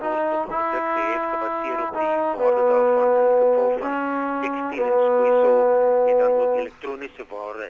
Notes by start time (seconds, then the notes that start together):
0.00 D#4
0.50 E4
1.93 D#4
2.37 B3
3.81 C#4
4.76 B3